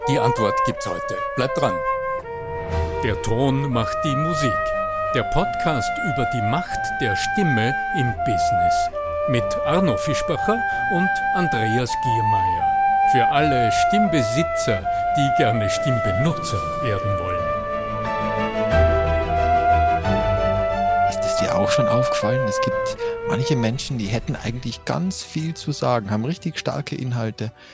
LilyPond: \new Staff \with { instrumentName = "flute" } { \time 4/4 \tempo 4 = 81 ais'8 c''8 cis''4 c''4 ais'4~ | ais'4 dis''2 f''4~ | f''4 g''2 f''4 | d''2 g''2 |
a''4 g''4 f''4 e''4 | f''4 e''4 d''2~ | d''4 e''4 f''4 e''4 | f''8 e''8 d''4 c''4 ais'4 | }